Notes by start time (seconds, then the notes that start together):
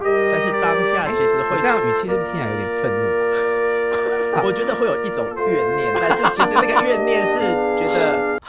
0.00 G3 G4 A#4 D#5
0.52 D5
1.03 A3 F4 A4 C5
2.07 A#3 A#4 D5
5.36 A3 F4 C5
6.36 A#3 D4 D5
6.88 G4 D#5
7.39 B3 G#4 F5